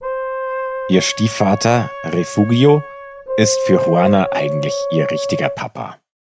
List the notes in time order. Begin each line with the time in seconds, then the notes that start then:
0.01 C5
0.92 C#5
3.26 C5
4.19 C#5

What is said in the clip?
Ihr Stiefvater, Refugio, ist für Juana eigentlich ihr richtiger Papa.